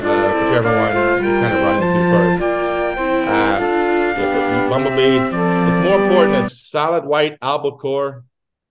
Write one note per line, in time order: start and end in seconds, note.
0.00 0.29 D4
0.00 0.31 F4
0.00 0.61 A4
0.00 0.62 D5
0.32 0.62 C4
0.32 0.61 E4
0.62 0.88 A#3
0.62 0.75 D4
0.62 0.92 D5
0.62 1.22 F5
0.75 0.89 E4
0.88 1.18 A3
0.88 1.50 F4
0.88 1.22 C5
1.19 1.48 G3
1.19 1.51 A#4
1.19 1.80 G5
1.50 1.78 C4
1.50 1.80 E4
1.50 2.37 C5
1.78 2.37 F3
1.78 2.97 F4
1.78 2.39 A5
2.37 2.97 A#3
2.37 2.94 D5
2.37 3.53 G5
2.94 3.56 C4
2.94 3.57 E4
2.94 3.24 C5
3.26 3.55 A#4
3.53 4.16 D4
3.53 4.14 F4
3.53 4.15 A4
3.53 4.70 F5
4.14 4.73 B3
4.14 4.73 D4
4.14 5.32 G4
4.73 5.31 C4
4.73 5.91 C4
4.73 5.31 E5
5.31 5.90 F3
5.31 5.90 A4
5.31 6.48 D5
5.90 6.48 G3
5.90 6.48 B3
5.90 6.48 G4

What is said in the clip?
Uh, whichever one you kind of run into first. Uh, yeah, but you Bumblebee. It's more important. It's solid white albacore